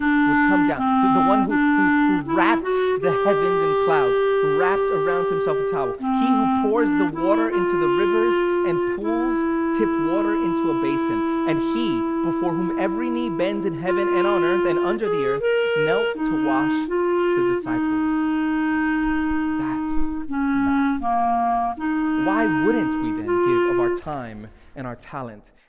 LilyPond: \new Staff \with { instrumentName = "clarinet" } { \time 4/4 \tempo 4 = 80 d'4 c'4 d'4 e'8 fis'8 | g'1 | c'4 d'8 e'8 f'2 | e'1~ |
e'2~ e'8 f'4. | gis'8 ais'4 dis'4 f'4 dis'8~ | dis'2. cis'4 | ais4 dis'2 f'4 | }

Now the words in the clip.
would come down. The, the one who, who, who wraps the heavens in clouds, wrapped around himself a towel. He who pours the water into the rivers and pools tipped water into a basin. And he, before whom every knee bends in heaven and on earth and under the earth, knelt to wash the disciples' feet. That's massive. Why wouldn't we then give of our time and our talent